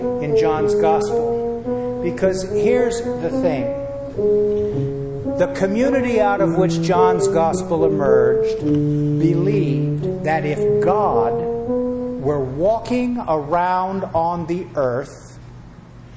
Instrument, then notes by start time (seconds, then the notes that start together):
tuba
0.00 B3
0.28 A3
0.57 G#3
1.09 A#3
1.64 B3
2.23 F#3
2.48 G#3
2.76 A#3
3.03 B3
3.31 C4
3.57 C#4
4.17 G#3
4.73 C#3
5.24 C#4
5.83 B3
6.36 E3
6.94 A3
7.17 G3
7.51 F#3
7.78 G3
8.04 A3
8.61 D3
10.01 F#3
10.55 G#3
11.11 A#3
11.66 B3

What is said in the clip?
in John's Gospel. Because here's the thing the community out of which John's Gospel emerged believed that if God were walking around on the earth,